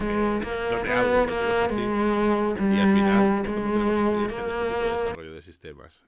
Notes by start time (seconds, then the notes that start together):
0.00 G#3
0.43 A#3
0.86 B3
1.28 A#3
1.69 G#3
2.58 G3
3.46 G#3
4.29 A#3